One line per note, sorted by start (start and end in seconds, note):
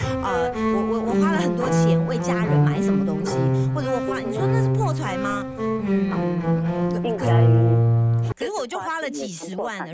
0.01 0.26 C4
0.26 0.53 B3
0.54 1.08 A3
1.09 1.34 G3
1.34 1.61 F3
1.66 2.18 E3
2.18 2.45 F3
2.46 2.72 D3
2.72 3.27 G3
3.29 3.82 C3
3.82 4.36 C4
4.36 5.04 C3
5.04 5.57 C4
5.57 5.85 A3
5.85 6.12 G3
6.14 6.41 F3
6.41 6.66 E3
6.66 7.21 F3
7.21 8.30 A#2